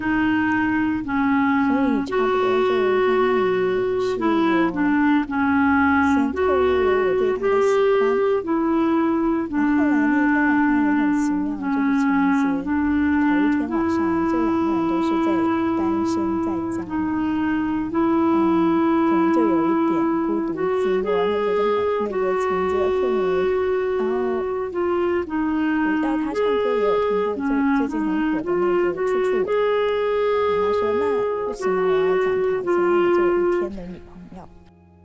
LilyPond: \new Staff \with { instrumentName = "clarinet" } { \time 4/4 \tempo 4 = 57 dis'4 cis'4 fis'2 | e'8 d'8 cis'4 fis'4 g'4 | e'4 d'2 cis'4 | d'4 e'2. |
dis'4 e'2~ e'8 fis'8 | gis'4 fis'2~ fis'8 f'8 | dis'4 gis'4 cis'8 dis'8 f'8 fis'8 | gis'2 fis'4 f'4 | }